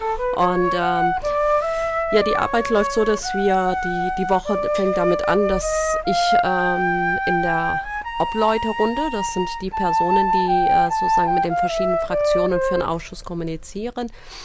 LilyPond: \new Staff \with { instrumentName = "flute" } { \time 4/4 \tempo 4 = 149 a'8 b'8 cis''4 fis''4 d''4 | e''4. d''8 cis''2 | fis''2. d''4~ | d''2 dis''4 f''4 |
g''2.~ g''8 gis''8 | ais''1 | a''2 g''4 a''4 | g''8 f''8 e''4 d''4 c''4 | }